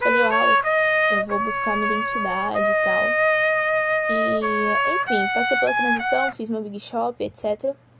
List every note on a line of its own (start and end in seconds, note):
0.01 0.30 B4
0.30 0.61 C#5
0.63 1.26 D#5
1.29 2.53 C#5
2.53 4.41 D#5
4.41 5.04 C#5
5.06 5.66 F#5
5.66 5.98 G#5
5.99 6.30 F#5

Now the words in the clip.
Falei, uau, eu vou buscar minha identidade e tal. E, enfim, passei pela transição, fiz meu Big Shop, etc.